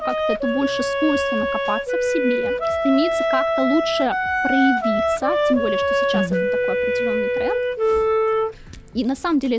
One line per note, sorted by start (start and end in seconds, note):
0.00 0.37 D#5
0.39 1.86 C#5
1.86 2.59 B4
2.59 4.07 E5
4.08 4.81 F#5
4.81 5.18 E5
5.20 5.54 D5
5.54 6.28 C#5
6.30 7.77 B4
7.77 8.51 A4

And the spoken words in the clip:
как-то это больше свойственно копаться в себе, стремиться как-то лучше проявиться, тем более, что сейчас mm-hmm. это такой определенный тренд. И на самом деле